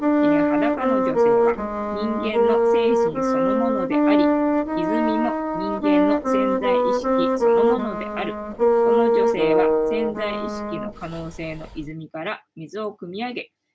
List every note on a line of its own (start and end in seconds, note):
0.00 0.78 D4
0.79 1.14 C4
1.14 1.53 A#3
1.57 2.33 G#3
2.33 3.11 A#3
3.13 3.89 C4
3.89 4.66 D4
4.66 5.81 D#4
5.81 6.20 D4
6.23 6.60 C4
6.60 6.99 B3
7.02 7.39 C4
7.39 7.76 A#3
7.76 8.54 G#3
8.58 9.35 A#3
9.35 10.13 D#3
10.13 10.91 G#3